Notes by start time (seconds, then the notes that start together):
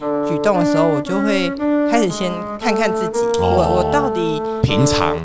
0.00 D3
0.52 D4
1.05 C#4
1.58 D4
2.08 G#3
2.60 A3
3.12 A#3
3.60 A3
4.66 D3